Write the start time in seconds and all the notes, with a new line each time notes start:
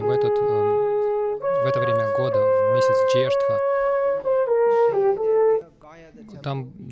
0.00 G#4
1.40 C#5
2.32 C5
3.25 C#5
4.23 C5
4.47 A#4
4.92 G4
5.16 A4